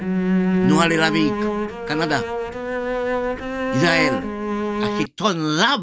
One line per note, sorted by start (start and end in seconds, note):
0.00 0.85 F#3
0.85 1.69 G#3
1.69 2.52 A#3
2.52 3.37 B3
3.39 4.22 C4
4.22 5.06 G#3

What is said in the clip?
Nous aller l'Amérique, Canada, Israël, ces tonnes